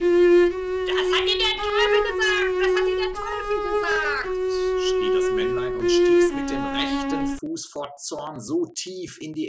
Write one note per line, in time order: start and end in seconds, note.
0.00 0.50 F4
0.50 1.55 F#4
1.57 2.08 G#4
2.08 3.13 F#4
3.14 4.19 G#4
4.24 5.81 F#4
5.81 6.30 F4
6.30 7.35 C#4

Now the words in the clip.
Schrie das Männlein und stieß mit dem rechten Fuß vor Zorn so tief in die